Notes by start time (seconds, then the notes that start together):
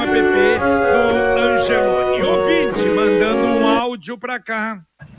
0.00 D4 F#4 F#5
0.07 A4
0.32 B4
0.55 C#4 G#4 C#5 F5
0.82 B3
1.11 A#3 F#4 F#5
1.37 F5
1.66 B3 D#5
1.93 B4
2.18 F#3 A#4 C#5
2.72 G#3 D#4 G#4 B4
3.26 A#3 C#4 F#4 C#5
3.55 E4